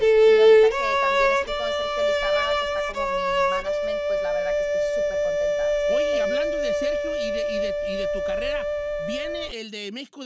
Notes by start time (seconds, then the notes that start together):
0.00 A4
0.71 C#5
1.47 D5
2.94 C#5
3.64 D5